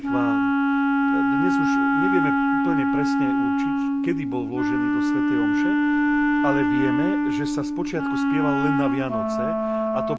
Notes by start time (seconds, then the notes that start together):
0.00 C#4
4.52 D4
7.94 C#4
9.07 A3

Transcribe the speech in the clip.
chvály. Dnes už nevieme úplne presne určiť, kedy bol vložený do svätej Omše, ale vieme, že sa spočiatku spieval len na Vianoce, a to